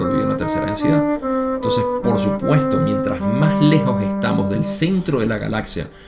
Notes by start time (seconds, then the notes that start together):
0.00 C4
0.39 D#4
0.79 D4
1.21 C4
1.60 B3
2.01 G3
2.39 C4
3.18 G3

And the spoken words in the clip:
olvido en la tercera densidad. Entonces, por supuesto, mientras más lejos estamos del centro de la galaxia,